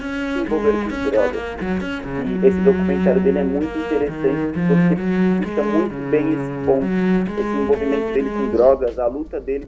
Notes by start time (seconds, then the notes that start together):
0.00 C#4
0.47 G#3
0.90 C#4
1.15 B3
1.33 A#3
1.60 F#3
1.80 C#4
2.03 C#3
2.25 F#3
3.61 A#3
4.08 D#3
4.55 F3
4.96 F#3
5.44 G#3
5.90 C#3
6.80 F#3
7.27 G#3
7.74 A3
8.18 G#3